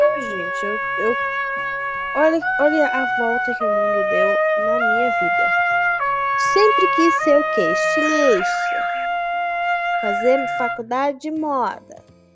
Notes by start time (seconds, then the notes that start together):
0.00 C#5
2.40 F#5
3.60 D#5
4.80 F5
5.99 C#5
7.18 D#5
8.39 F5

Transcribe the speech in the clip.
gente, eu, eu Olha, olha a volta que o mundo deu na minha vida. Sempre quis ser o quê? Estilista. Fazer faculdade de moda.